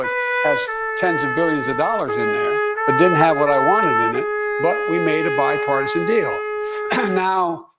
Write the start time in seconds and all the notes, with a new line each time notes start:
0.03 B4
0.67 A4
2.07 G#4
2.76 A4
3.29 G#4
3.45 A4
4.13 G#4